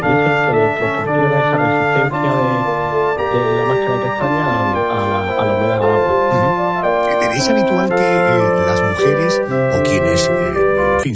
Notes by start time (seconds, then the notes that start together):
0.00 D3 D4 A4 F5
0.52 A3 E5
0.80 C#4
1.05 D3 D4 D5
1.57 F5
2.10 D4 F4 D5 A5
2.38 C4
2.64 A#3
2.90 A3
3.17 A#3 G4 A#5
3.42 A3
3.67 G3
4.19 D4 F4 A5
4.49 C4
4.73 A#3 G5
5.26 E4 C5
5.79 A3 F4 A5
6.08 G3
6.32 F3
6.57 D5
6.75 E5
6.82 A#3 D5 G5
7.36 C4 E4 C5
7.89 F3 A4 F5
8.39 D5
8.96 G3 G4 B4
9.47 C3 C5 E5
9.73 D3
10.00 E3
10.27 F3
10.54 G3 B4 D5
10.77 F4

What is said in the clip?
y es el que le proporciona esa resistencia de, la máscara de pestaña al- a, la, a la humedad al agua. Ujú. Es habitual que eh, las mujeres o quienes, eh, en fin,